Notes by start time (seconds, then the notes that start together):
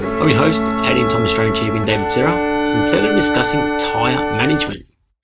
0.00 A3 C#4 A4 E5
1.87 D4 F#5